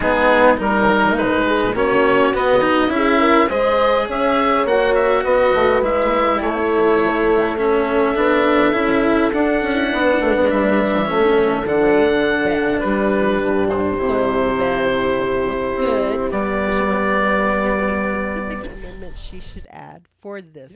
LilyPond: <<
  \new Staff \with { instrumentName = "oboe" } { \time 4/4 \tempo 4 = 103 gis'4 ais'4 b'4 cis''4 | dis''4 e''4 dis''4 e''4 | fis''8 e''8 dis''4 e''4 cis''4~ | cis''4 e''2. |
fis''2 e''2 | fis''2 b'4. c''8~ | c''1 | d''1 | }
  \new Staff \with { instrumentName = "horn" } { \time 4/4 dis'4 ais'4. gis'8 fis'4~ | fis'4 gis'8 ais'8 c''4 cis''4~ | cis''4 b'2 a'4~ | a'1~ |
a'4 b'2 a'4~ | a'2 g'2~ | g'1~ | g'1 | }
  \new Staff \with { instrumentName = "cello" } { \time 4/4 b4 dis'2 cis'4 | b8 dis'8 e'4 gis'2 | fis'2 e'2~ | e'4 cis'4 d'4 e'4 |
d'2. cis'4 | d'1 | e'1 | b1 | }
  \new Staff \with { instrumentName = "bassoon" } { \time 4/4 gis4 g4 gis4 ais4 | b4 cis'4 gis4 cis'4 | ais4 b8 a8 gis4 a4~ | a2 b4 cis'4 |
d'8 cis'8 b8 a16 b16 g4 a4 | d2 g4 g,4 | c2. c'4 | g1 | }
>>